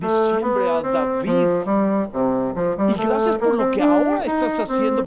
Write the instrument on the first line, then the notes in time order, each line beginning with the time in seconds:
bassoon
0.01 A3
0.41 B3
0.82 C4
1.26 F3
1.65 G3
2.12 C3
2.55 F3
2.77 G3
2.97 A3
3.39 A#3
3.57 C4
3.78 D4
4.25 D#4
4.67 C4